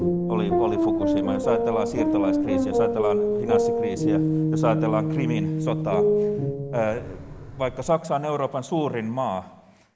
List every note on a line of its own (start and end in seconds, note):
0.00 0.49 F3
0.50 0.74 F4
0.74 0.99 E4
0.99 1.24 D4
1.24 1.44 C4
1.44 1.93 A#3
1.96 2.19 D#4
2.19 2.44 D4
2.47 2.71 C4
2.71 2.96 A#3
2.96 3.45 G#3
3.47 3.96 A#3
3.96 5.91 D#3
5.91 6.38 G#3
6.38 6.87 C#3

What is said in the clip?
oli, oli Fukushima. Jos ajatellaan siirtolaiskriisiä, jos ajatellaan finanssikriisiä, jos ajatellaan Krimin sotaa, vaikka Saksa on Euroopan suurin maa,